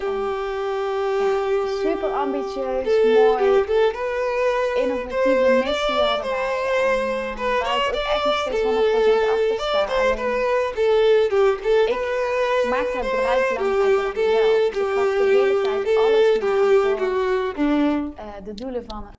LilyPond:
\new Staff \with { instrumentName = "violin" } { \time 4/4 \tempo 4 = 106 g'1~ | g'4 a'4 g'8 a'8 b'4~ | b'4 c''4 d''4 c''4~ | c''4 b'8 cis''8 d''4 a'4~ |
a'4 d''8 c''8 b'4 a'4 | g'8 a'8 b'2 c''4 | g'4 a'4 g'2 | a'4 g'4 fis'4 d'4 | }